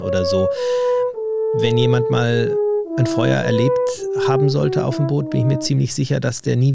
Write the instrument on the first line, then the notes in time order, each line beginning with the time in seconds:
horn
0.00 C#5
0.55 B4
1.14 A4
2.29 G#4
2.84 E4
3.39 B4
3.97 G4
4.58 F#4
4.86 E4
5.15 D#4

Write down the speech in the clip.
oder so. Wenn jemand mal ein Feuer erlebt haben sollte auf dem Boot, bin ich mir ziemlich sicher, dass der nie